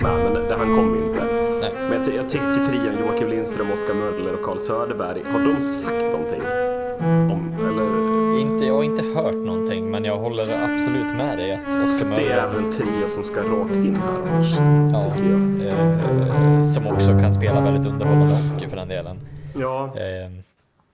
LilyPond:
\new Staff \with { instrumentName = "double bass" } { \time 4/4 \tempo 4 = 103 ais4 a4 ais4 c'4 | cis'4 ais4 gis2~ | gis4 cis'4 ais4 b4 | e4 a2.~ |
a2 d'2 | cis'4 b8 a8 gis4 a8 g8 | fis8 e8 d4 g4 e8 c8 | d4 g,4 cis4 d4 | }